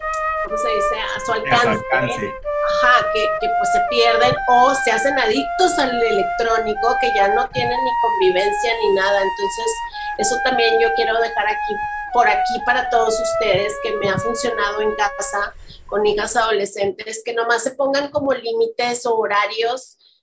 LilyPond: \new Staff \with { instrumentName = "flute" } { \time 4/4 \tempo 4 = 124 dis''4 d''4 c''2~ | c''4 d''4 dis''4 f''4 | d''4 g''2 f''4~ | f''2 g''4. gis''8 |
ais''4 gis''4 ais''2~ | ais''8 gis''8 g''2 gis''4~ | gis''4 fis''4 gis''8 fis''8 e''4 | cis''1 | }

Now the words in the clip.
¿cómo se dice? A su alcance. Ajá, que, que pues se pierden o se hacen adictos al electrónico que ya no tienen ni convivencia ni nada. Entonces, eso también yo quiero dejar aquí por aquí para todos ustedes que me ha funcionado en casa con hijas adolescentes, que nomás se pongan como límites o horarios